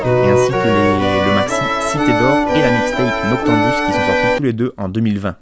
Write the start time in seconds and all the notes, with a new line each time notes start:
0.00 B2 D#4 F#4 B4
0.49 F#3 F#4 A#4 C#5
0.98 B3 B4 D5
1.47 C#4 E4 A4 E5
1.95 D4 F#5
2.46 B3 B4 G5
2.91 C#4 E4 A4
3.42 D4 F#5
3.90 B3 B4 G5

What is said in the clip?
et ainsi que les, le maxi Cité d'Or et la mixtape Noctambus qui sont sortis tous les deux en 2020.